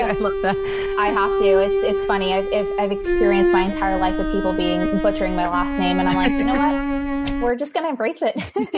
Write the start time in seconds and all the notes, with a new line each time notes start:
0.01 G4
3.04 F4
3.67 D#4
5.50 C#4